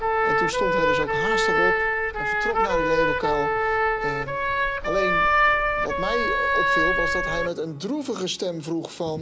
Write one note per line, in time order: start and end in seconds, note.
0.00 0.53 A4
0.53 1.06 B4
1.06 2.13 A4
2.14 2.54 G#4
2.54 2.67 A4
2.68 3.21 B4
3.22 4.26 A4
4.26 4.79 C#5
4.83 5.88 D5
5.88 7.49 C#5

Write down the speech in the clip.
en toen stond hij dus ook haastig op. Hij vertrok naar die leeuwenkuil. Um, alleen wat mij opviel was dat hij met een droevige stem vroeg van...